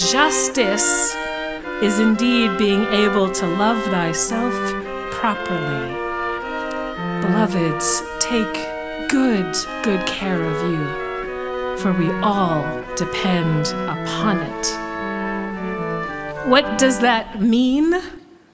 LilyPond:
<<
  \new Staff \with { instrumentName = "oboe" } { \time 4/4 \tempo 4 = 112 dis''4 f''4 g''4 f''4 | e''4 f''4 e''2 | d''4 dis''4 f''4 d''4 | dis''2 d''4 dis''4 |
fis''2 gis''4 e''4 | fis''8 e''8 dis''4 cis''4 b'4 | dis''4 e''4. d''8 cis''4~ | cis''4 d''4. c''8 b'4 | }
  \new Staff \with { instrumentName = "oboe" } { \time 4/4 c''4 ais'2 b'4 | c''4 d''4 c''2 | b'4 c''2 ais'4~ | ais'4 a'4 ais'2~ |
ais'4 dis''2 cis''4~ | cis''4. b'4 ais'8 fis'4 | b'2 a'8 gis'8 a'4~ | a'2 g'8 fis'8 g'4 | }
  \new Staff \with { instrumentName = "horn" } { \time 4/4 g'4 f'4 dis'4 f'4 | g'1~ | g'2 f'2 | dis'4 f'2 dis'4~ |
dis'4 fis'4 dis'4 gis'4 | fis'2. dis'4 | fis'4 b4 e'2~ | e'4 a4 d'2 | }
  \new Staff \with { instrumentName = "cello" } { \time 4/4 c'4 d'4 dis'4 d'4 | c'4 b4 c'2 | g4 c'8 ais8 a4 ais4 | c'4 f4 ais4 dis'4~ |
dis'2 c'4 cis'8 b8 | ais4 b4 fis4 b,4 | b8 a8 gis8 fis8 e4 a4 | g4 fis8 e8 d4 g4 | }
>>